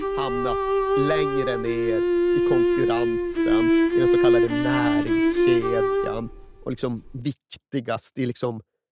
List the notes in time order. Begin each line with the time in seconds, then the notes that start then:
0.00 G4
1.64 F4
3.35 E4
3.90 F4
4.49 D4
5.06 E4
5.34 F4
5.61 G4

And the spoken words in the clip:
hamnat längre ner i konkurrensen, i den så kallade näringskedjan och liksom viktigast i liksom